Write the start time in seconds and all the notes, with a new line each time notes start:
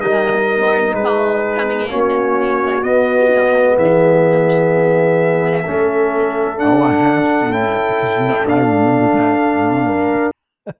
0.00 G3 D#4 A#4 D#5
0.94 G#3 G#4 B4
1.89 A#3 C#4 F#4 C#5
2.82 B3 D#5
3.76 E3 G#4 E5
5.63 A3 C#4 A4
6.56 D4 F#5
7.49 C#4 E4 G5
8.43 D4 F5
9.86 A#4